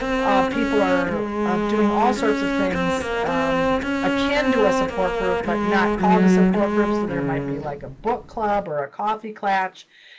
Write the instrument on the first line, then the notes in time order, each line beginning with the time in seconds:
cello
0.00 C4
0.51 C#4
1.09 G#3
2.16 C#4
2.73 C4
3.00 A#3
3.27 C4
3.82 C#4
4.35 C4
4.89 A#3
5.44 G#3
5.99 F#3
6.55 G#3
7.07 C#3